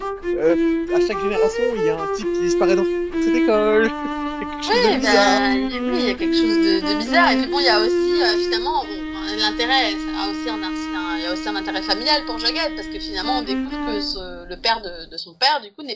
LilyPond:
\new Staff \with { instrumentName = "viola" } { \time 4/4 \tempo 4 = 136 g'8 f'8 e'4 f'8 g'8 a'8 ais'8 | a'8 g'8 f'2 e'4 | d'2. c'4~ | c'4 b4 e'4. d'8 |
c'4 f'2. | dis'1~ | dis'1~ | dis'2 d'8 c'8 d'4 | }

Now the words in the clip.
euh, à chaque génération, il y a un type qui disparaît dans cette école. Oui, ben, oui, il y a quelque chose de, de bizarre. Et puis bon, il y a aussi, euh, finalement, bon, l'intérêt, a aussi un, un- il y a aussi un intérêt familial pour Jughead, parce que finalement, on découvre que ce- le père de, de son père, du coup, n'est